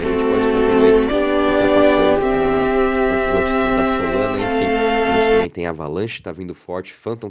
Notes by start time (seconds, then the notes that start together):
0.00 A3 C4 F#4 A4
1.07 B3 D4 G4 D5
2.19 C4 E5
4.37 A3 A4 F5